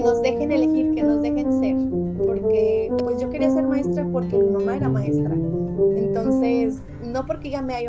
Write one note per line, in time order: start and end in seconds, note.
0.00 0.48 A#3
0.48 0.96 D#4
0.99 1.43 D4
1.43 1.91 C4
1.91 2.15 F3
2.18 2.42 G3
2.42 2.88 A3
2.88 3.36 B3
3.38 3.82 C4
3.82 4.30 F3
4.31 4.79 G3
4.80 5.04 C3
5.04 5.28 D3
5.28 5.51 E3
5.51 5.75 F3
5.76 6.23 G3
6.23 6.71 C4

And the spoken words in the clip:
nos dejen elegir, que nos dejen ser, porque pues yo quería ser maestra porque mi mamá era maestra. Entonces, no porque ella me haya